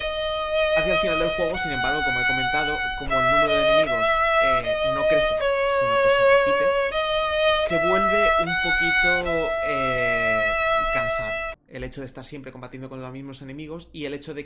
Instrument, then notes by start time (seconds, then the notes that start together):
violin
0.00 D#5
1.53 F#5
3.09 E5
3.47 D#5
3.85 E5
4.63 D#5
5.40 C#5
6.91 D#5
7.69 E5
8.45 F#5
9.25 E5